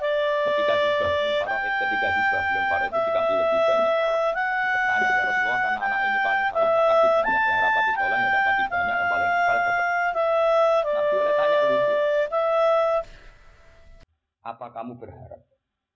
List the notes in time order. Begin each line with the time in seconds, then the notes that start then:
0.00 D5
1.45 G5
2.91 E5
4.33 F#5
5.79 G5
6.53 E5
7.24 A5
7.95 G5
8.69 F5
10.13 E5
10.83 D5
12.30 E5